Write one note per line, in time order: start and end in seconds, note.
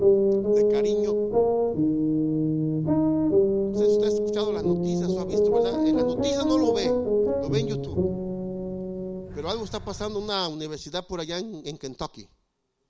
0.00 0.43 G3
0.43 1.31 G#3
1.32 1.74 A#3
1.74 2.84 D#3
2.87 3.30 D#4
3.30 3.74 G3
3.74 4.62 G#3
4.64 5.06 F3
5.06 5.28 F#3
5.31 5.51 G#3
5.51 5.72 A#3
5.72 5.94 D#4
5.94 6.16 B3
6.18 6.40 C#4
6.40 6.62 D#4
6.62 6.83 A#3
6.83 7.05 B3
7.05 7.26 G#3
7.26 7.47 C#4
7.47 7.92 C#3
7.95 9.28 F#3